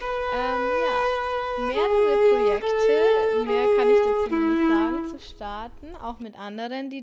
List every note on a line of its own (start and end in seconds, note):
0.00 1.73 B4
1.73 2.60 G#4
2.61 3.45 A4
3.45 4.30 G#4
4.30 5.17 E4